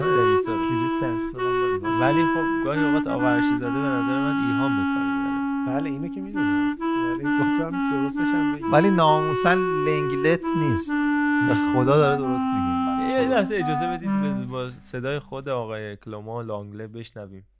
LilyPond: \new Staff \with { instrumentName = "clarinet" } { \time 4/4 \tempo 4 = 133 fis'4 e'2 fis'4 | e'2 d'8. cis'16 d'4 | cis'1~ | cis'2 d'4 e'4 |
d'4 cis'4 d'4 e'4 | fis'2. e'4 | d'2~ d'8 b8 c'4~ | c'2 b4 g4 | }